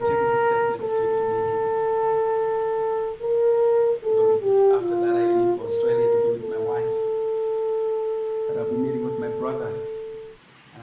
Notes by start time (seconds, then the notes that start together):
0.00 A#4
0.79 A4
3.20 A#4
4.02 A4
4.41 G4
4.79 F4
5.60 A#4
6.39 A4